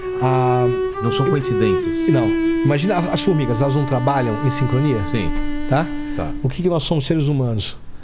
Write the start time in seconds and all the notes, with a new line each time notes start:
0.00 F#4
0.93 G4
1.41 F#4
1.82 E4
2.82 D4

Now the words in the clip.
a... Não são coincidências. não, imagina as formigas, elas não trabalham em sincronia, Sim, tá? tá. O que, que nós somos seres humanos?